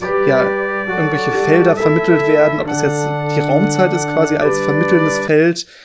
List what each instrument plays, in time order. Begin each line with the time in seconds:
0.00 tuba G3, trombone G4, horn B4, trumpet D5
0.85 tuba F#3, trombone F#4, horn A4
1.33 tuba G3
1.76 tuba A3, trombone E4, trumpet E5
2.63 tuba D3, trombone D4, trumpet F#5
4.40 tuba G3, horn B4, trumpet D5